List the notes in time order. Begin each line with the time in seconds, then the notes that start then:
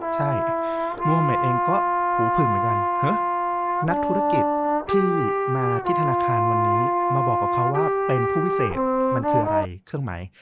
0.00 E4
0.98 F4
3.88 D4
4.87 G4
5.84 F4
7.73 G4
8.74 C4
9.22 D4
9.44 D#4